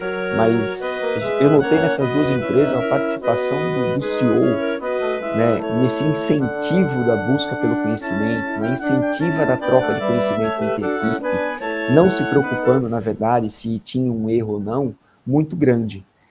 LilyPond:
<<
  \new Staff \with { instrumentName = "clarinet" } { \time 4/4 \tempo 4 = 150 cis''2 dis''4 e''4 | fis''4 dis''4 e''2 | dis''2 b'4 cis''4 | dis''4 e''4 cis''2 |
fis''1 | a''4. g''8 fis''8 g''8 a''4 | g''8 fis''8 e''2 fis''4 | gis''4 a''4 fis''2 | }
  \new Staff \with { instrumentName = "clarinet" } { \time 4/4 ais'2 b'2 | cis''4 b'2 ais'4 | b'2 gis'4. ais'8 | b'2 a'2~ |
a'1~ | a'1 | d''2 cis''8 b'8 a'4 | b'4 cis''2 b'8 a'8 | }
  \new Staff \with { instrumentName = "horn" } { \time 4/4 fis'2. gis'4 | cis'4 fis'4 e'8 dis'8 e'4 | fis'2 dis'4 e'4 | fis'4 e'2. |
d'1 | e'8 d'8 e'4 d'4 e'4 | d'4 b'4 a'8 g'8 fis'8 e'8 | d'4 e'2 dis'4 | }
  \new Staff \with { instrumentName = "bassoon" } { \time 4/4 fis2 b8 ais8 gis4 | ais4 b4 cis'2 | b2 gis4 cis'4 | b8 a8 gis4 a2 |
d2. d'4 | cis'2 d'4 cis'4 | b8 a8 g4 a4 d'8 cis'8 | b4 a2 b4 | }
>>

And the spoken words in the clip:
mas eu notei nessas duas empresas a participação do, do CEO, né? Nesse incentivo da busca pelo conhecimento, na incentiva da troca de conhecimento entre equipe, não se preocupando, na verdade, se tinha um erro ou não, muito grande.